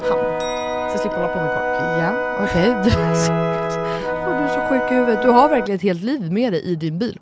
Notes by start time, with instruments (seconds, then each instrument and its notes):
0.00 double bass B3, trombone D#4, flute B4, clarinet B4
1.11 clarinet F#5
2.88 double bass E3, trombone G#4, clarinet E5
4.01 double bass B3, trombone D#4, clarinet F#5